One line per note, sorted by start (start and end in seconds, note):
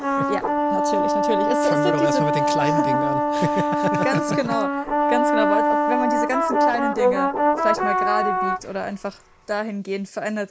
0.00 0.41 C#4
0.46 4.45 D4
4.45 4.87 C#4
4.89 6.30 D4
6.30 6.51 E4
6.52 6.73 D4
6.75 6.96 C#4
6.97 7.12 B3
7.12 7.33 C#4
7.37 7.57 D4
7.57 7.77 E4
7.78 8.61 F#4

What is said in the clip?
ja, natürlich, natürlich. Es, Fangen es wir doch erstmal mit den kleinen Dingen an. ganz genau, ganz genau. Weil wenn man diese ganzen kleinen Dinge vielleicht mal gerade biegt oder einfach dahingehend verändert,